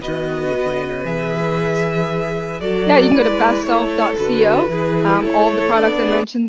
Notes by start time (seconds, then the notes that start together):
0.00 B3 F#4 B4 D#5
1.04 E3 G#4 E5
2.60 F#3 F#4 A4 D5
3.12 G#3 E4 B4
3.62 A3 A4 C#5
4.16 D3 F#4 B4
4.67 E3 E4 G#4
5.19 A3 A4 C#5
5.72 B3 D4 D5
6.03 G#4